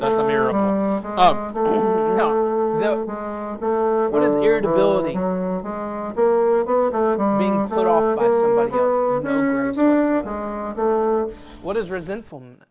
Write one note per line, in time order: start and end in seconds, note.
0.00 0.50 A3
0.50 1.02 G3
1.02 1.53 G#3
1.53 3.06 A3
3.06 3.57 G#3
3.60 4.10 A3
4.10 4.62 D3
4.62 5.13 E3
5.13 5.62 F#3
5.62 6.14 G#3
6.15 6.65 A#3
6.65 6.90 B3
6.91 7.17 A3
7.17 7.68 G3
7.69 8.18 A3
8.18 8.69 A#3
8.70 9.21 B3
9.22 9.73 C#4
9.76 10.24 D4
10.24 10.75 G#3
10.75 11.27 A3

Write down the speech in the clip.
Thus i'm irritable. Um, no. The what is irritability? Being put off by somebody else. No grace whatsoever what is resentfulness?